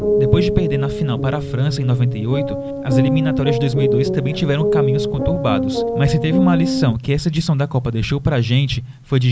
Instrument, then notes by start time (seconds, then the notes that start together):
tuba
0.00 G#3
1.15 C#3
2.30 C#4
2.88 C4
3.44 A#3
3.75 G#3
4.03 F#3
4.57 G#3
5.18 C#4
5.47 C4
5.74 A#3
6.30 C4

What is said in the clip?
Depois de perder na final para a França em 98, as eliminatórias de 2002 também tiveram caminhos conturbados. Mas se teve uma lição que essa edição da Copa deixou pra gente, foi de